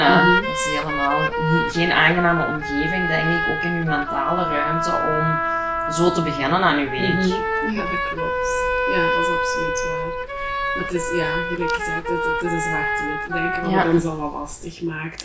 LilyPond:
\new Staff \with { instrumentName = "oboe" } { \time 4/4 \tempo 4 = 140 ais'4 c''4 cis''8 c''8 ais'4 | gis'4 f'4 gis'2~ | gis'4 fis'8 e'2~ e'8~ | e'1 |
gis'4 a'4 cis''4 b'4~ | b'1 | cis''4. b'4. ais'8 gis'8 | ais'4 gis'2 fis'4 | }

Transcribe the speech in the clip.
Hè? Mhm. Dat is helemaal niet, geen aangename omgeving, denk ik. Ook in uw mentale ruimte om zo te beginnen aan uw week. Mhm. Ja, dat klopt. Ja, dat is absoluut waar. Maar het is, ja, gelijk gezegd, het, het is een zwart-wit denken, wat Ja. het ons al wat lastig maakt.